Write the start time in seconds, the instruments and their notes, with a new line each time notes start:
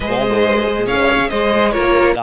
0.00 cello G#3, viola G#4, violin C5 D#5
0.86 cello C#4, violin C#5 F5
1.29 cello G#3, violin C5 D#5
1.71 cello A#3, viola F4, violin A#4 C#5